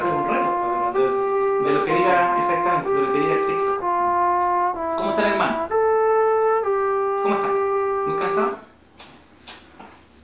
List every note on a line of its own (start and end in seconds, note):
0.00 0.94 F4
0.94 1.88 G4
1.88 2.83 F4
2.84 3.79 G4
3.81 4.74 F4
4.74 5.70 E4
5.70 6.63 A4
6.63 8.53 G4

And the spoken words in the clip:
ser un reto. De lo que diga, exactamente, de lo que diga el texto. ¿Cómo está el hermano? ¿Cómo está? ¿Muy cansado?